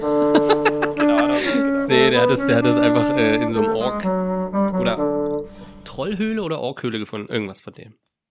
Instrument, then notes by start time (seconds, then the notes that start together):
bassoon
0.00 D3
0.95 D4
1.43 C#4
1.88 A3
2.13 B3
2.36 C#4
2.59 D4
3.52 A3
3.79 G#3
4.02 F#3
4.52 G3
4.71 F#3
4.95 D3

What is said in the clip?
genau, genau. Nee, der hat das, der hat das einfach äh, in so einem Ork oder äh, Trollhöhle oder Orkhöhle gefunden, irgendwas von dem.